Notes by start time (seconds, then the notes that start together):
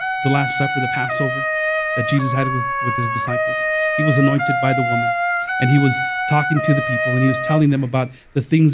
0.00 F#5
1.09 D#5
2.18 C#5
3.27 D#5
4.38 F5
5.47 F#5
6.55 D#5